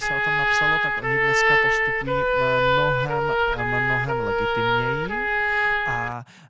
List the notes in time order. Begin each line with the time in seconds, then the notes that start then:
0.01 G#4
1.02 A4
2.07 B4
3.08 A#4
3.56 G#4
4.07 A#4
5.08 G#4